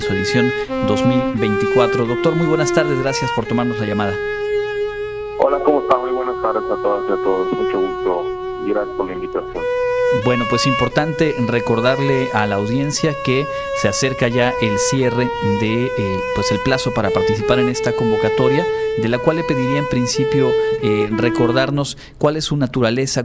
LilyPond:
\new Staff \with { instrumentName = "violin" } { \time 4/4 \tempo 4 = 88 gis'4 c'4 g'4 f'4~ | f'8 ais'8 gis'2. | fis'1~ | fis'2 b'4 cis''4 |
b'2. cis''4~ | cis''4 b'4 ais'4 b'4~ | b'4 a'8 gis'8 a'2 | b'4. a'4 gis'8 e'4 | }